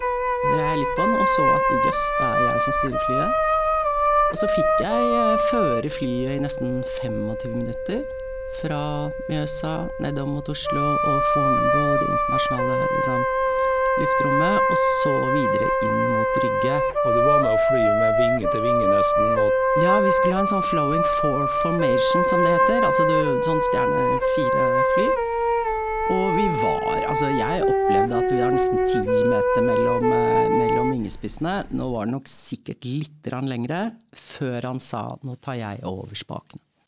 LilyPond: \new Staff \with { instrumentName = "flute" } { \time 4/4 \tempo 4 = 62 b'4 c''4 d''4 dis''4 | d''8 dis''8 d''4 c''2~ | c''2. d''4~ | d''4 c''2.~ |
c''4. d''8 e''4 d''4 | c''4 d''4. c''4. | b'4 c''4 ais'8 a'4.~ | a'8 g'8 fis'4 b'4 a'4 | }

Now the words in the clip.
vrei jeg litt på den, og så at jøss, det er jeg som styrer flyet. Og så fikk jeg eh, føre flyet i nesten 25 minutter. Fra Mjøsa nedom mot Oslo og Fornebu, det internasjonale liksom, luftrommet, og så videre inn mot Rygge. Og du var med å fly med vinge til vinge nesten mot Ja, vi skulle ha en sånn flowing four formation, som det heter. Altså du, sånn stjerne fire-fly. Og vi var Altså, jeg opplevde at vi var nesten ti meter mellom, eh, mellom vingespissene. Nå var det nok sikkert litt lengre, før han sa 'nå tar jeg over spakene'.